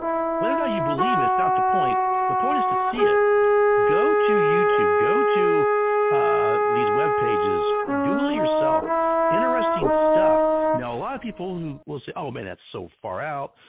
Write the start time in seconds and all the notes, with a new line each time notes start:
0.00 E4
0.97 F#4
2.97 G#4
7.87 C#4
8.33 D#4
8.83 E4
9.84 D#4